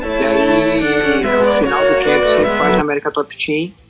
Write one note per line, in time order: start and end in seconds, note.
0.00 0.81 A3
0.00 0.79 E4
0.00 0.82 C#5
0.00 0.81 A5
0.79 0.99 D4
0.79 1.22 D4
0.79 1.22 A4
0.79 1.23 F#5
1.03 1.23 C#4
1.22 1.62 G#3
1.22 1.65 B3
1.22 1.62 B4
1.22 1.43 E5
1.44 1.64 D5
1.62 2.05 A#3
1.62 2.45 F#4
1.62 2.03 C#5
1.62 2.04 C#5
2.03 2.23 B3
2.03 2.63 B4
2.03 2.43 D5
2.23 2.43 A3
2.43 2.63 G#3
2.43 2.81 B3
2.43 2.81 E5
2.63 2.81 F#3
2.63 2.81 A4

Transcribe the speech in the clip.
E aí o final do camp sempre faz na América Top Team,